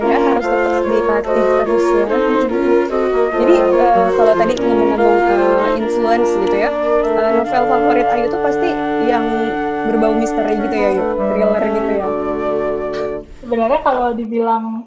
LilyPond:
<<
  \new Staff \with { instrumentName = "flute" } { \time 4/4 \tempo 4 = 145 ais'4 f''4 cis''4 dis''4 | cis''4 c''4 ais'4 dis''4~ | dis''4 cis''4 c''4 ais'4 | f''4 c''4 ais'2 |
d''4 e''4 f''2 | fis''1~ | fis''2. e''4~ | e''4 d''2. | }
  \new Staff \with { instrumentName = "horn" } { \time 4/4 f'4 c''4. ais'8 c''4 | ais'4 a'4 ais'4 a'8 ais'8 | c''4. ais'4 a'8 f'4 | ais'4 c''4 f'2 |
ais'2 a'2~ | a'1~ | a'2 b'2 | a'8 g'8 fis'2. | }
  \new Staff \with { instrumentName = "viola" } { \time 4/4 cis'4 f'2 fis'4 | f'4 dis'4 f'4 fis'4 | f'4. fis'4 f'16 dis'16 cis'4 | f'4. dis'8 d'2~ |
d'4. cis'8 d'2~ | d'1~ | d'1 | cis'4 a2. | }
  \new Staff \with { instrumentName = "bassoon" } { \time 4/4 ais4 a4 ais4 a4 | ais4 c'4 cis'4 c'8 ais8 | a4 ais8 fis8 dis8 f8 ais,4 | ais4 a4 ais2~ |
ais4 a4 d2~ | d1 | d'4. cis'8 b8 a8 g4 | a4 d2. | }
>>